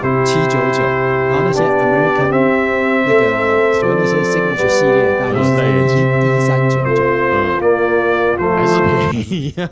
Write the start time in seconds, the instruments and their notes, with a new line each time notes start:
0.00 tuba C3, trombone E4, horn G4, trumpet C5
1.53 tuba B3, trombone D4, trumpet D5
2.30 trombone C4, tuba C4, trumpet E5
3.06 tuba A3, horn A4
3.81 tuba F3, trumpet D5
4.55 tuba G3, trombone B3, horn G4
5.34 tuba C3, trombone C4, trumpet E5
6.84 tuba A3, horn F4, trumpet C5
7.60 tuba A#3, trombone A#3, trumpet D5
8.37 tuba F3, trombone A3, trumpet C5